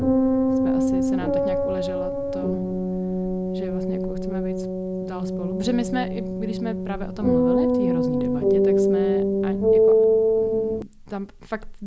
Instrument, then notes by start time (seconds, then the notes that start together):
tuba
0.00 C4
1.23 C#4
2.42 F#3
7.24 B3
8.41 G3
9.61 A3